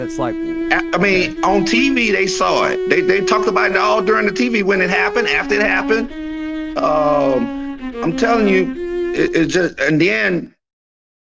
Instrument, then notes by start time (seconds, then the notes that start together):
viola
0.00 E4
1.04 D#4
1.35 E4
2.02 F#4
4.72 G#4
5.40 C#4
6.09 D#4
6.76 C#4
7.79 C4
7.93 A#3
8.09 C4
8.75 F4